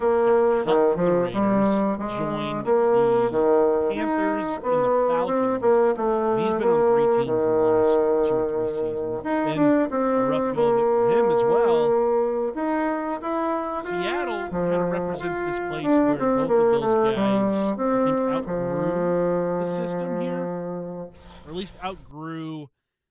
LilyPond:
\new Staff \with { instrumentName = "bassoon" } { \time 4/4 \tempo 4 = 91 ais4 dis8 f8 g4 gis4 | ais4 dis4 dis'4 b4 | c'8 ais8 a4 ais4 dis4~ | dis2 dis'8 d'8 c'4 |
ais2. dis'4 | e'4 f'4 f4 f'4 | d'8 c'8 ais8 a8 g4 c'4 | f1 | }